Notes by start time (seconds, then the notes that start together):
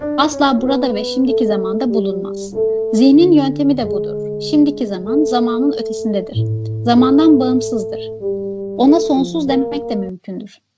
0.00 D4
0.30 C#4
0.65 B3
1.25 A3
1.88 G3
2.54 A3
3.13 D3
3.83 G#3
5.05 A3
6.33 A2
6.96 A3
8.20 G3
8.86 A3
9.15 F3
9.48 A#3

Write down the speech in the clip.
Asla burada ve şimdiki zamanda bulunmaz. Zihnin yöntemi de budur. Şimdiki zaman zamanın ötesindedir. Zamandan bağımsızdır. Ona sonsuz demek de mümkündür.